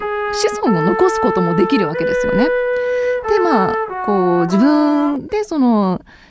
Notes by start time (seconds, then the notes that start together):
0.00 G#4
0.65 A4
1.93 B4
3.23 A4
3.88 F#4
4.49 E4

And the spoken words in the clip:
子孫を残すこともできるわけですよね。でまあこう自分でその